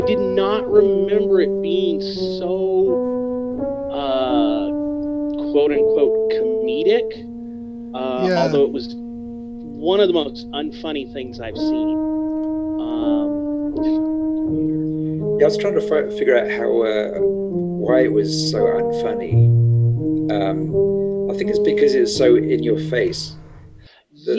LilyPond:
\new Staff \with { instrumentName = "tuba" } { \time 4/4 \tempo 4 = 84 b4 g2 fis4 | b4 cis'4 d'2 | a2 ais2~ | ais1~ |
ais16 dis'2 d'4 dis'8.~ | dis'16 dis4 gis2~ gis8. | g8 f8 dis4 ais4 ais,4 | dis4 g4 gis4 dis4 | }